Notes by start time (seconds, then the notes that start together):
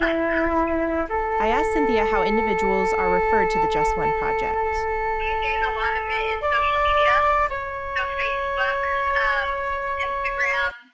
0.00 E4
1.09 A4
6.41 D5
7.49 C#5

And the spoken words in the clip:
fun. I asked Cynthia how individuals are referred to the Just One project. These days, a lot of it is social media. So, Facebook, um, Instagram,